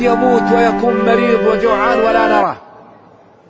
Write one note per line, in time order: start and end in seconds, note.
0.00 1.63 G3
0.00 0.81 A#3
0.00 0.83 D4
0.00 0.82 G4
0.83 2.05 G4
0.83 1.63 B4
0.83 1.65 D5
1.63 2.04 C4
1.63 2.43 C5
1.63 2.07 D#5
2.05 2.43 D4
2.05 2.43 F4
2.05 2.43 F5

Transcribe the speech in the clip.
يموت ويكون مريض وجوعان ولا نراه